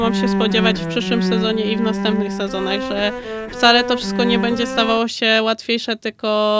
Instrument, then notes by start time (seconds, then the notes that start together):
cello
0.01 G3
0.49 F#3
0.77 E3
0.99 F#3
1.49 G3
2.47 C4
2.99 B3
3.23 A3
3.51 B3
4.01 G3
4.49 C4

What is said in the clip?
mam się spodziewać w przyszłym sezonie i w następnych sezonach, że wcale to wszystko nie będzie stawało się łatwiejsze, tylko